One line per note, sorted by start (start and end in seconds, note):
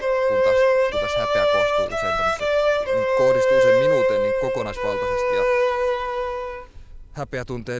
0.00 0.91 C5
0.91 1.87 D5
1.90 2.38 E5
2.39 2.86 D5
2.86 4.75 C5
4.75 6.65 B4